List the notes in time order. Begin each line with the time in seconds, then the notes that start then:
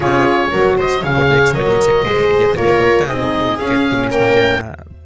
0.00 C#4 F4 G#4 C#5
0.51 F#3 F#4 A#4
0.77 C5 D#5
1.01 C#3 G#4 C#5 F5
1.53 F#3 A#4 D#5
2.04 G#3 G#4 C5
2.55 A#3 F4 A#4 C#5
3.05 C4 D#4 G#4 D#5
3.58 C#4 F5
4.10 A#3 A#4 G5